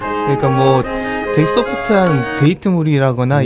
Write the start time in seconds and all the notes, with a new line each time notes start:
0.00 G#3 D#4 G#4 C5
0.39 A#3 C#4 G4 C#5
0.81 C4 G#4 D#5
1.03 D#4
1.22 G#3 G#4 C5
1.64 C#4 C#5 F5
2.05 A#3 C#4 F#5
2.23 D#4